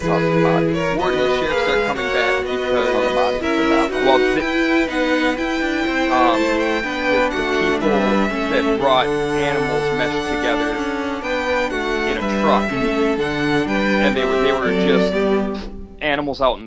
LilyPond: <<
  \new Staff \with { instrumentName = "violin" } { \time 4/4 \tempo 4 = 123 b'4. cis''8 dis''4 f''4 | fis''4 dis''2 e''4 | fis''4 g''4 fis''4 g''4~ | g''4 a''8 g''4. fis''4 |
e''2 fis''2~ | fis''2. g''4 | fis''4 e''2 fis''4 | g''4 e''4 d''2 | }
  \new Staff \with { instrumentName = "violin" } { \time 4/4 gis'4. ais'8 b'2 | cis''4 b'2 ais'4 | b'1 | c''2 b'4 fis'4 |
b'4 a'2.~ | a'2. b'4 | fis'4 b'4 a'2 | b'4 g'4 a'4 g'4 | }
  \new Staff \with { instrumentName = "viola" } { \time 4/4 e'2 fis'4 gis'4 | fis'2. e'4 | fis'4 e'4 dis'4 e'4~ | e'2 d'2~ |
d'4 cis'4 d'2~ | d'1~ | d'2 cis'4 d'4~ | d'4 c'2 b4 | }
  \new Staff \with { instrumentName = "cello" } { \time 4/4 e2 b4 ais8 gis8 | ais4 b2 cis'4 | dis'4 e'4 b4 e'8 d'8 | c'8 b8 a4 b4 a4 |
g4 a4 d2~ | d4 d'4 cis'4 b4 | a4 g4 a4 d4 | g4 c'4 fis4 g4 | }
>>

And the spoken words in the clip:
They saw the bodies. Ward and the sheriff start coming back because They saw the bodies of the alpacas. well the um the the people that brought animals meshed together in a truck Mhm. and they were they were just animals out in